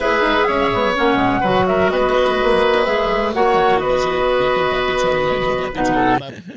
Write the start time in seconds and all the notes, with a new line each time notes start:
0.00 E4 G#4 B4 E5
0.21 D#4
0.47 C#4 C#5
0.73 B3
0.95 A#3 C#4 F#5
1.16 G#3
1.40 F#3 F#4 B4
1.67 A#4 E5
1.89 B3 B4 D#5
2.43 A#3
2.84 G#3 G#4 E5
3.33 A#3 F#4 C#5 F#5
3.78 B3 B4 D#5
5.73 B2 D#4 F#5
5.94 A4